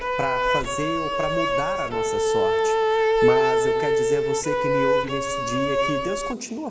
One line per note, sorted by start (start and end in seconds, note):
0.00 0.63 B4
0.64 1.90 C#5
1.90 4.43 A4
4.44 5.07 B4
5.08 6.33 C#5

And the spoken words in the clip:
para fazer ou para mudar a nossa sorte. Mas eu quero dizer a você que me ouve neste dia que Deus continua